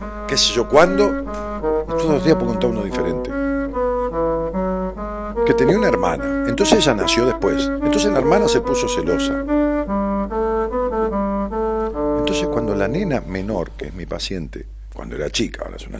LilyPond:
\new Staff \with { instrumentName = "bassoon" } { \time 4/4 \tempo 4 = 146 gis2 cis'4 gis4 | dis8 e8 fis2 b,4 | cis'4 b4 e4 fis4 | gis4 ais4 b4 cis'4 |
dis'4 e'4 cis'4 d'4 | ais4 b4 cis'4 d'4 | g4 a4 b8 a8 g4 | a4 d2. | }